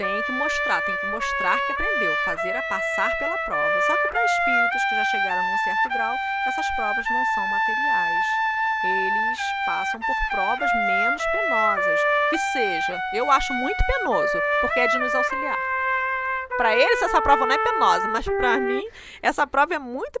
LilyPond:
\new Staff \with { instrumentName = "trumpet" } { \time 4/4 \tempo 4 = 102 d''2 cis''4 d''4 | e''2 d''4 f''4 | g''4 a''4 g''2 | a''1 |
g''4 a''8 g''8 f''4 e''4 | d''4 g''4 fis''2 | d''4 e''8 d''8 c''2 | b'4 a'2 g'4 | }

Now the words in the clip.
tem que mostrar, tem que mostrar que aprendeu, fazer a passar pela prova. Só que para espíritos que já chegaram num certo grau, essas provas não são materiais. Eles passam por provas menos penosas, que seja, eu acho muito penoso, porque é de nos auxiliar. Para eles, essa prova não é penosa, mas para mim, essa prova é muito